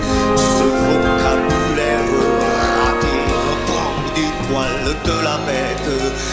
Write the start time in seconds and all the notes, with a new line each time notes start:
0.00 G#3 C4 G#4 D#5
0.51 F#4
0.69 A3 F4 F5
1.41 D#5
1.78 A#3 C#5